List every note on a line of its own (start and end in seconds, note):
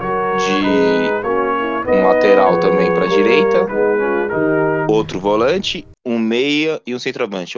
0.00 0.62 F#3
0.00 0.61 F#4
0.00 0.62 A#4
0.00 0.61 C#5
0.61 1.23 G#3
0.61 1.22 D#4
0.61 1.23 G#4
0.61 1.23 B4
1.23 1.84 A#3
1.23 1.83 C#4
1.23 1.53 F#4
1.23 1.84 C#5
1.58 1.83 E4
1.83 3.05 B3
1.83 2.46 B3
1.83 2.45 D#4
1.83 2.45 D#5
2.45 3.07 F3
2.45 3.09 G#4
2.45 3.67 C#5
3.07 3.69 G3
3.07 3.69 A#3
3.07 3.69 A#4
3.67 4.32 G#3
3.67 3.98 B3
3.67 3.99 D#4
3.67 4.29 B4
3.98 4.28 C#4
3.98 4.30 F4
4.29 4.94 D#3
4.29 4.93 D#4
4.29 4.91 G4
4.29 4.90 A#4